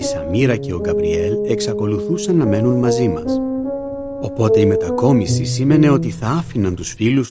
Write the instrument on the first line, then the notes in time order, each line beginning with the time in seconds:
tuba
0.00 C#4
0.37 C#3
0.78 G#3
2.43 C#4
2.83 A#3
3.25 C4
3.63 C#4
4.46 A3
4.86 B3
5.27 B2
5.67 E3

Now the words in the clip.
Σαμίρα και ο Γκαμπριέλ εξακολουθούσαν να μένουν μαζί μας. Οπότε η μετακόμιση σήμαινε ότι θα άφηναν τους φίλους